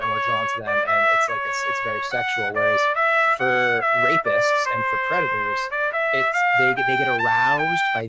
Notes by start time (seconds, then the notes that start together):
0.00 C#5
0.66 D5
0.86 E5
1.28 C#5
2.10 F#5
2.54 D5
2.95 E5
3.39 F#5
3.81 E5
4.24 D5
4.65 C5
5.70 D5
5.92 E5
6.33 F5
6.76 G5
7.19 A5
7.58 G5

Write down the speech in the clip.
and we're drawn to them and it's like a, it's very sexual whereas for rapists and for predators it's they they get aroused by